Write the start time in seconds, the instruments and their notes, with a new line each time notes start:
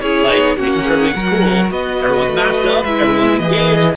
0.00 cello C#4, viola E4, violin G#4 C#5
0.28 cello B3, viola D#4
0.56 cello A#3, viola C#4, violin F#4 F#5
0.83 violin G#4
1.14 cello F#3, viola F#4, violin A#4
1.70 cello B3, violin B4 D#5
2.26 cello A3
2.83 cello G#3, viola E4, violin E5
3.38 cello E3, viola G#4, violin D#5